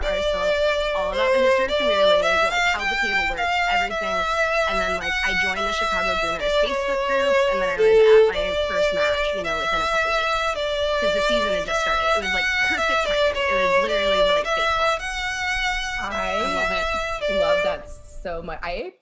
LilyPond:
\new Staff \with { instrumentName = "violin" } { \time 4/4 \tempo 4 = 108 d''2 c''4 d''4 | e''8 f''8 g''4 f''4 e''4~ | e''4 fis''4 e''4. d''8 | cis''2 a'4 d''4~ |
d''4 e''2 d''4~ | d''4 e''4 fis''4 e''8 d''8 | cis''4 d''4 e''4 fis''4~ | fis''4 e''2 d''4 | }